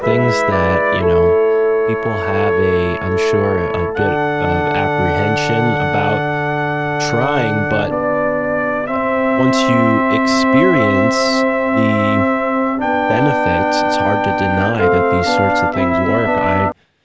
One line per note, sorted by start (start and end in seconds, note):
0.00 0.99 G#3
0.00 3.96 E4
0.00 0.98 B4
0.00 0.51 E5
0.51 1.00 D5
1.01 3.96 A3
1.01 7.89 A4
1.01 3.94 C#5
3.94 7.89 D3
3.94 8.86 D4
3.94 7.87 F#5
7.89 8.87 B3
7.89 16.72 G4
7.89 8.86 D5
8.86 12.77 C4
8.86 12.81 C4
8.86 12.80 E5
12.77 14.75 B3
12.77 14.74 D4
12.77 14.77 G5
14.75 15.25 A3
14.75 15.24 C4
14.75 15.72 F5
15.24 15.74 B3
15.24 15.74 D4
15.72 16.23 C4
15.72 16.24 E4
15.72 16.71 E5
16.24 16.72 B3
16.24 16.72 D4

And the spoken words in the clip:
things that, you know, people have a, I'm sure, a bit of apprehension about trying, but uh, once you experience the benefits, it's hard to deny that these sorts of things work. I